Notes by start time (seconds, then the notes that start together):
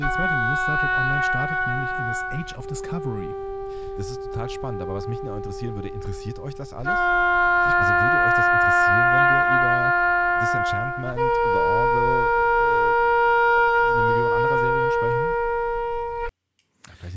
0.00 F#4
2.56 G4
6.83 F4
11.16 A#4